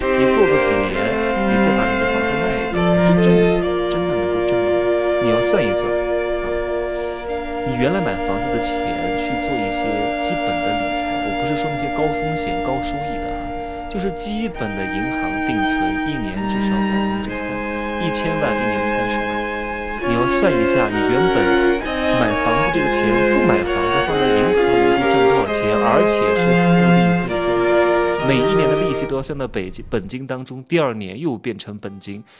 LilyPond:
<<
  \new Staff \with { instrumentName = "violin" } { \time 4/4 \tempo 4 = 66 c''4 f''2 d''8 dis''8 | d''1 | f''1~ | f''1 |
g''2 ais''4 gis''4~ | gis''2. fis''4 | gis''2 fis''4 f''4 | dis''4 f''4 d''4 dis''4 | }
  \new Staff \with { instrumentName = "violin" } { \time 4/4 g'4 c''2 a'16 ais'16 a'8 | ais'1~ | ais'1~ | ais'1~ |
ais'2. c''4~ | c''2 cis''8 c''8 ais'4 | dis''8 cis''8 c''4 cis''8 gis'4 ais'8 | c''2 ais'2 | }
  \new Staff \with { instrumentName = "viola" } { \time 4/4 dis'8 d'8 c'2 f'4~ | f'1 | d'1~ | d'1 |
dis'1~ | dis'2 f'4 fis'8 f'8 | dis'4 f'4. dis'8 f'8 g'8 | gis'2 f'4 g'4 | }
  \new Staff \with { instrumentName = "cello" } { \time 4/4 c'8 ais8 a8 g8 a4 f4 | ais1~ | ais1~ | ais1 |
dis'2 g4 gis4~ | gis2 cis'4 dis'16 cis'8. | c'8 ais8 gis4 ais8 c'8 cis'4 | gis4 f4 ais4 dis4 | }
>>